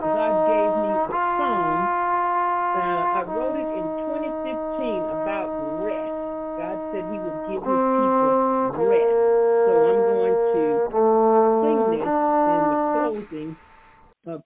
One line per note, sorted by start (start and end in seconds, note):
0.00 1.09 D#4
1.11 3.25 F4
3.25 7.62 D#4
7.64 8.73 C4
8.76 10.90 A#3
10.90 11.99 A3
12.04 13.13 D4